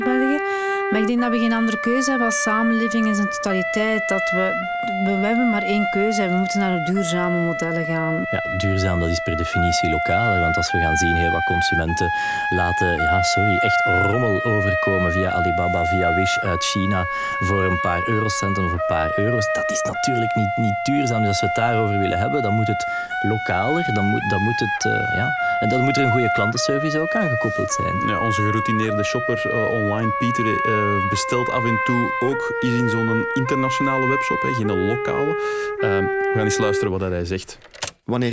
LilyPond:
\new Staff \with { instrumentName = "trumpet" } { \time 4/4 \tempo 4 = 52 g'4 d''2 e''4 | f''2 e''2~ | e''16 f''4 g''4 gis''4 f''8.~ | f''16 dis''4 f''4 cis''4.~ cis''16~ |
cis''16 dis''4 f''2~ f''8. | fis''4 gis''8 fis''8 f''4 dis''4 | cis''4 dis''4 cis''4 c''4 | ais'4 c''4 gis'4 g'4 | }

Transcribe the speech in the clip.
België? Maar ik denk dat we geen andere keuze hebben als samenleving in zijn totaliteit. Dat we, we, hebben maar één keuze en we moeten naar duurzame modellen gaan. Ja, duurzaam dat is per definitie lokaal. Hè. Want als we gaan zien heel wat consumenten laten, ja, sorry, echt rommel overkomen via Alibaba, via Wish uit China voor een paar eurocenten of een paar euro's. Dat is natuurlijk niet, niet duurzaam. Dus als we het daarover willen hebben, dan moet het lokaler, dan moet, dan moet, het, uh, ja, en dan moet er een goede klantenservice ook aangekoppeld zijn. Ja, onze geroutineerde shopper uh, online, Pieter, uh, bestelt af en toe ook iets in zo'n internationale webshop, hè, geen lokale. We gaan eens luisteren wat hij zegt. Wanneer